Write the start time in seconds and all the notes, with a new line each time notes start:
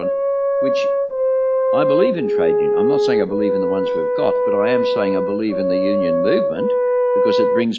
0.00 C#5
1.10 C5
2.17 G#4
3.28 B4
5.48 C#5
6.56 B4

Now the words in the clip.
on, which I believe in trade union. I'm not saying I believe in the ones we've got, but I am saying I believe in the union movement because it brings